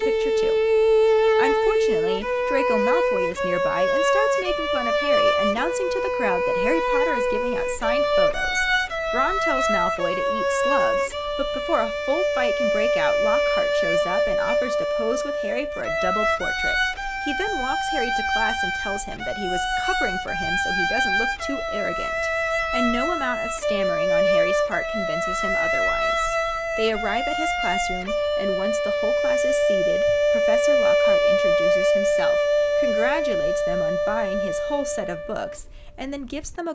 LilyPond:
\new Staff \with { instrumentName = "violin" } { \time 4/4 \tempo 4 = 54 a'2 b'4 cis''4 | d''4 b'2 d''8 fis''8 | e''4 cis''4 d''2~ | d''2~ d''16 e''8 fis''8 g''8.~ |
g''4~ g''16 fis''4 g''4 e''8.~ | e''4~ e''16 d''4 e''4.~ e''16~ | e''16 f''4 d''2~ d''8.~ | d''1 | }